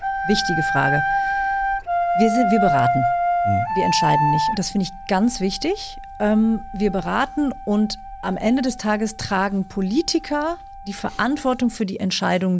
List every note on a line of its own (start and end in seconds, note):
0.00 1.82 G5
1.86 3.65 F5
3.65 4.55 A5
4.55 11.81 G5